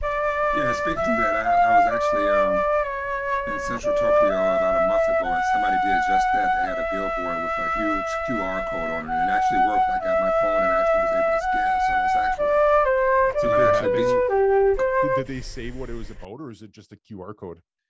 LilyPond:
\new Staff \with { instrumentName = "flute" } { \time 4/4 \tempo 4 = 126 d''2 e''4 f''4 | d''2 cis''2 | d''4 e''2 fis''4~ | fis''2 e''2~ |
e''2. fis''4~ | fis''4 e''2. | fis''2 d''4 c''4 | d''4 b'4 g'4 c''4 | }